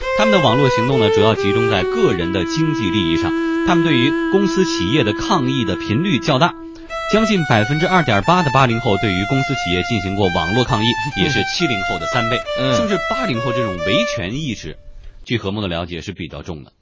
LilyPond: \new Staff \with { instrumentName = "violin" } { \time 4/4 \tempo 4 = 135 c''4 b'4 a'4 g'4 | fis'4 e'2.~ | e'1~ | e'2.~ e'8 e''8~ |
e''8 fis''4.~ fis''16 g''16 a''4 f''8~ | f''2. g''4 | a''4 g''4 f''4 e''4 | d''4 e''4 cis''4 d''4 | }